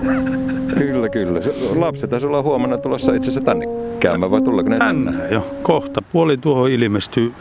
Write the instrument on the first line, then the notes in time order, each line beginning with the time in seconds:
tuba
0.00 C4
0.85 C#4
1.70 C#3
2.56 C#4
3.01 C4
3.44 A#3
4.29 C4
5.13 C#4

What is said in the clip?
Kyllä, kyllä. Se, lapset taisi olla huomenna tulossa itse asiassa tänne käymään, vai tuleeko ne tänne? Tänään jo. Kohta puoli tuohon ilmestyy.